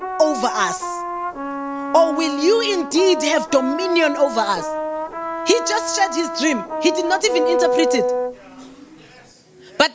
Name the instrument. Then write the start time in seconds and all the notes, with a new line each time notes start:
trombone
0.00 F#4
0.80 F4
1.33 C#4
2.96 D#4
3.48 E4
4.57 D#4
5.11 E4
6.68 D#4
7.26 B3